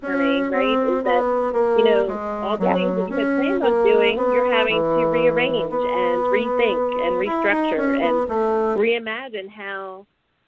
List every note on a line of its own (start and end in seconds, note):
0.02 0.52 C#4
0.52 1.04 C4
1.04 1.52 B3
1.52 2.04 A#3
2.08 2.58 G#3
2.58 3.09 F#3
3.09 3.60 C#4
3.61 4.12 A#3
4.16 4.68 B3
4.68 5.69 E3
5.69 7.24 B3
7.25 7.50 E4
7.50 7.76 D#4
7.76 8.00 C#4
8.00 8.26 B3
8.28 8.78 A3